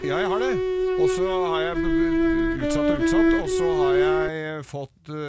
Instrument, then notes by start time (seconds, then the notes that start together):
viola
0.00 F#4
1.73 E4
2.60 D4
2.99 E4
3.44 F#4